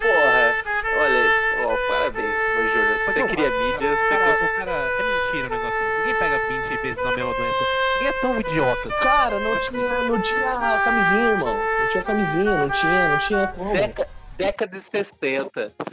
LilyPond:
\new Staff \with { instrumentName = "oboe" } { \time 4/4 \tempo 4 = 142 a'4. gis'8 a'2 | b'4 a'2. | b'4 a'2 b'4~ | b'4 a'2.~ |
a'8 b'8 c''2. | b'4 d''4 c''4 b'4 | a'4 g'2 a'4~ | a'8 g'4 fis'8 g'4. fis'8 | }